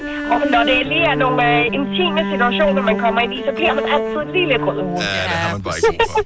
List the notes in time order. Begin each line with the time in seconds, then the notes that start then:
0.00 D4
0.85 D3
1.66 G3
3.36 A3
4.20 D3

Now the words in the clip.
åh, når det lige er nogle øh, intime situationer, man kommer ind i, så bliver man altid lige lidt rød i hovedet. Ja, det har man bare ikke brug for.